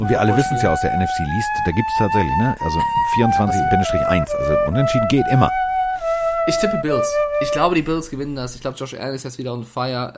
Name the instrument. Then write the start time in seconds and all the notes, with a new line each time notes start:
flute
0.00 F#5
1.25 G#5
1.70 A5
2.58 A#5
3.22 G5
3.44 F#5
3.83 E5
4.27 D5
4.70 E5
5.14 F#5
5.99 E5
6.86 D5